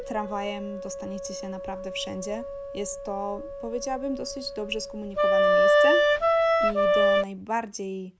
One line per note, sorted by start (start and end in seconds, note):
0.00 5.15 C#5
5.15 6.18 D5
6.20 6.71 E5
6.74 7.24 D5